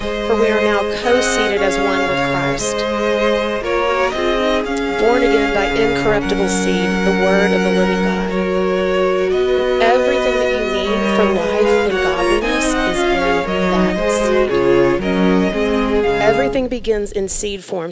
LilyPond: <<
  \new Staff \with { instrumentName = "violin" } { \time 4/4 \tempo 4 = 116 dis''2 fis''4 f''4~ | f''4 dis''2 cis''4 | dis''4 f''2. | fis''1 |
cis''2 dis''2~ | dis''2~ dis''8 f''8 fis''8 ais''8 | gis''8 fis''8 f''4 dis''2 | cis''4 dis''2 f''4 | }
  \new Staff \with { instrumentName = "violin" } { \time 4/4 c''2 dis''4 cis''4~ | cis''4 c''2 ais'4 | gis'1 | ais'1~ |
ais'2 b'2~ | b'4 cis''4 b'4 cis''4 | dis''4. cis''4. c''4 | gis'4 ais'4 gis'2 | }
  \new Staff \with { instrumentName = "viola" } { \time 4/4 gis'1~ | gis'2. f'8 fis'8 | f'8 dis'8 cis'2.~ | cis'1 |
fis'1~ | fis'4 ais'4 gis'4 fis'8 f'8 | dis'4 f'8 gis'8 ais'8 dis'8 gis'8 fis'8 | f'4 cis'4 c'4 gis4 | }
  \new Staff \with { instrumentName = "cello" } { \time 4/4 gis2 c'4 cis'4 | cis4 gis2 ais4 | c'4 cis'2 cis4 | fis1~ |
fis2 b2~ | b4 g4 gis4 ais4 | c'4 cis'4 fis4 gis4 | cis4 fis4 gis4 cis4 | }
>>